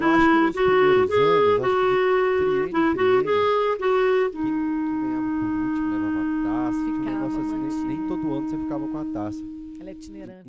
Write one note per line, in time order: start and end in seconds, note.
0.00 0.53 E4
0.54 1.08 F#4
1.08 1.60 G#4
1.60 2.68 F#4
2.71 2.95 E4
2.95 3.22 F#4
3.23 3.77 G#4
3.79 4.30 F#4
4.30 10.24 D#4